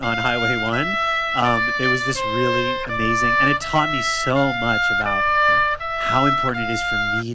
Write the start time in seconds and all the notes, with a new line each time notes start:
0.02 F5
0.72 E5
1.43 D5
2.15 C5
2.88 D5
3.60 E5
4.35 F5
5.04 D5
5.79 E5
6.53 F5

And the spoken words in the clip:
on Highway 1. Um, it was this really amazing, and it taught me so much about yeah. how important it is for me